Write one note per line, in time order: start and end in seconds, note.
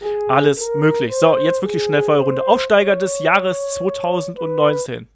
0.01 0.55 G#4
0.57 1.08 A#4
1.08 1.62 C5
1.62 2.16 G#4
2.16 2.70 C5
2.73 4.35 C#5
4.35 4.86 B4